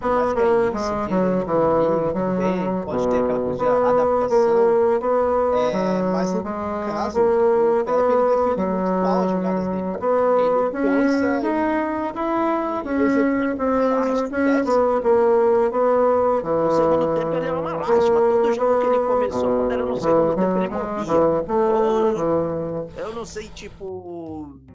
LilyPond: \new Staff \with { instrumentName = "bassoon" } { \time 4/4 \tempo 4 = 84 b8 ais8 gis8 fis8 e4 fis4 | b,4 b4 ais4 b4 | fis4 gis4 ais4 b4 | fis2 b4 cis'4 |
dis'4 e'4 cis'4 c'4 | cis'8 b8 ais4 b4 e4~ | e4 ais4 b4 b,4 | e8 fis8 gis8 e8 a4 e4 | }